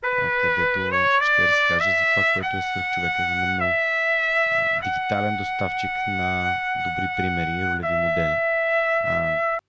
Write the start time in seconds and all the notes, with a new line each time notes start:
0.02 B4
0.91 C#5
1.20 D5
1.80 E5
2.42 F#5
3.60 E5
4.82 F#5
7.82 E5